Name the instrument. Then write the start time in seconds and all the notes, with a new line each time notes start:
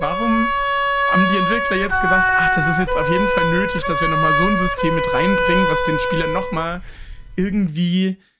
oboe
0.00 C#5
1.89 F#4
2.87 B4
3.81 C#5
4.77 B4